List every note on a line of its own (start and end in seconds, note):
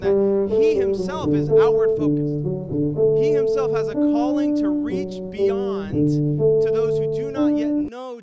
0.02 0.49 G3
0.49 0.74 A3
0.74 0.97 G3
0.97 1.21 F#3
1.22 1.47 D3
1.48 1.97 A3
1.97 2.43 D3
2.43 2.68 F#3
2.70 2.95 D3
2.96 3.94 A3
3.94 4.90 D4
4.90 5.37 F#3
5.37 5.86 G3
5.92 6.38 D3
6.38 7.35 A3
7.35 7.84 D4